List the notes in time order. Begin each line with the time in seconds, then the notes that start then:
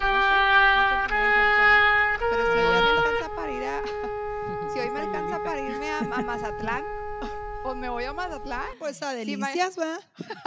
0.00 G4
1.09 G#4
2.20 A#4
3.23 G#4